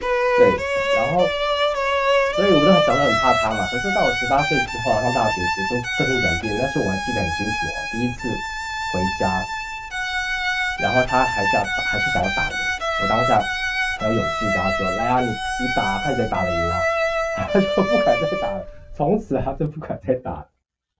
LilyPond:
\new Staff \with { instrumentName = "violin" } { \time 4/4 \tempo 4 = 103 b'4 cis''4 d''4 cis''4 | d''4 e''4 fis''4. g''8 | a''2 fis''4 gis''4~ | gis''2 a''2~ |
a''4 fis''4. g''8 a''4 | fis''4 g''8 fis''8 e''4 fis''4 | e''2 fis''2 | e''2 d''2 | }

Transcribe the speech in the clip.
对，然后，所以我都很小时候很怕他嘛，可是到我十八岁之后上大学，就就个性转变，那时候我还记得很清楚哦，第一次回家。然后他还是要打，还是想要打人。我当下很有勇气跟他说：“来啊，你你打，看谁打得赢啊！”他就不敢再打了，从此他就不敢再打了。